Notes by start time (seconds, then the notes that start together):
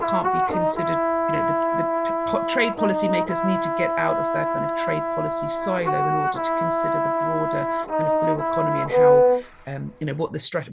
0.00 E4
0.23 F#4
0.51 D#4
0.75 E4
2.77 D#4
3.28 E4
5.85 F#4
6.35 E4
7.88 D#4
8.37 E4
8.89 B3